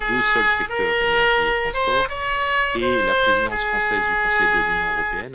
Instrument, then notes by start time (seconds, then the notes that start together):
oboe
0.00 G#4
0.69 A#4
1.73 C5
2.08 C#5
2.81 C5
3.49 G#4